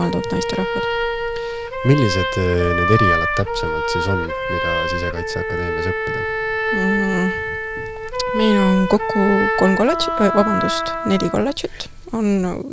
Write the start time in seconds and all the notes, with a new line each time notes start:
0.00 A#4
1.71 C5
2.57 D5
3.45 A#4
4.27 C5
5.14 A4
8.12 B4
8.98 A4
9.84 E4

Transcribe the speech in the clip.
valdavalt naisterahvad. millised äh, need erialad täpsemalt siis on, mida Sisekaitseakadeemias õppida mm? Meil on kokku kolm kolledži, äh, vabandust, neli kolledžit, on